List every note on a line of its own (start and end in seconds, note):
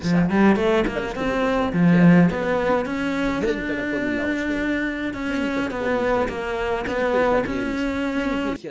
0.03 0.29 F3
0.29 0.56 G3
0.56 0.84 A3
0.87 1.15 A#3
1.15 1.72 C4
1.72 2.30 F3
2.30 2.85 B3
2.85 3.42 C#4
3.44 5.13 D4
5.13 5.70 C#4
5.70 6.28 B3
6.28 6.85 A#3
6.86 7.43 B3
7.46 8.56 C#4